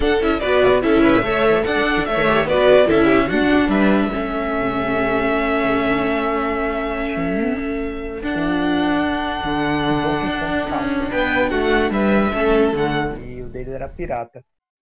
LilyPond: <<
  \new Staff \with { instrumentName = "violin" } { \time 4/4 \tempo 4 = 146 fis''8 e''8 d''4 e''2 | fis''4 e''4 d''4 e''4 | fis''4 e''2.~ | e''1~ |
e''1 | fis''1~ | fis''2. g''4 | fis''4 e''2 fis''4 | }
  \new Staff \with { instrumentName = "violin" } { \time 4/4 a'4 b'4 a'8 b'8 cis''4 | d''4 cis''4 b'4 a'8 g'8 | fis'4 b'4 a'2~ | a'1~ |
a'1~ | a'1~ | a'2. b'4 | fis'4 b'4 a'2 | }
  \new Staff \with { instrumentName = "viola" } { \time 4/4 d'8 e'8 fis'4 e'4 a'4~ | a'4. g'8 fis'4 e'4 | d'2 cis'2~ | cis'1~ |
cis'1 | d'1~ | d'1~ | d'2 cis'4 a4 | }
  \new Staff \with { instrumentName = "cello" } { \time 4/4 d'8 cis'8 b4 cis'4 a4 | d'4 a4 b4 cis'4 | d'4 g4 a2~ | a1~ |
a1 | d'2. d4~ | d4 d'4 cis'4 b4 | a4 g4 a4 d4 | }
>>